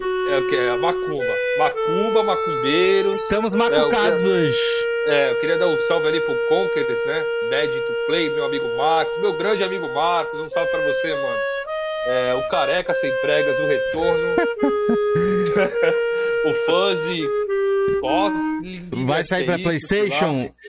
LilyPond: \new Staff \with { instrumentName = "clarinet" } { \time 4/4 \tempo 4 = 103 fis'2 b'4 a'4~ | a'2 ais'2~ | ais'1~ | ais'1~ |
ais'2 c''4 cis''4 | dis''4. cis''8 c''2 | ais'4 gis'2 ais'4~ | ais'4. gis'8 g'4 dis'4 | }